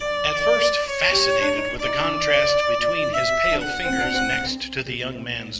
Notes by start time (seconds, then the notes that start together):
0.00 D5
0.87 C#5
1.79 D5
3.13 E5
3.60 F#5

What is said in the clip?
At first fascinated with the contrast between his pale fingers next to the young man's